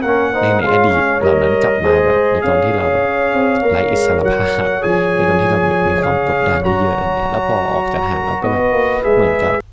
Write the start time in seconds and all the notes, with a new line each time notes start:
0.00 A#3 C#4 A#4 F#5
0.32 D#4 C5
0.61 G#3 F4 C#5 F5
0.91 C#4
1.20 G3 A#4 D#5
1.82 G#3 G#4 C5
2.41 C#4 C#5 F5
3.33 C4
3.61 A#3 A#4
3.89 G#3
4.22 F#3 F#5
4.81 F3 G#4 G#5
6.02 C#3 F5
6.63 F#3 F#4 A#5
8.13 A#4
8.42 B3 B4 D#5
8.71 A#3
9.02 G#3 G#4 E5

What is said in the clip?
ในในอดีตเหล่านั้นกลับมาแบบ ในตอนที่เราแบบไร้อิสรภาพในตอนที่เรามีความกดดันเยอะๆอย่างเงี้ยแล้วพอออกจากหารเราก็แบบเหมือนกับ